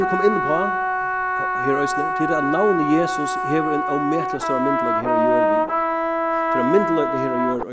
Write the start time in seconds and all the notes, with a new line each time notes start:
0.00 F#4
4.40 E4
5.04 D#4
5.68 E4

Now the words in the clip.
vil komme inn på, her det är at navnet Jesus hever en avmetelig stauran myndelig her og gjør vi. Til at myndelig her og gjør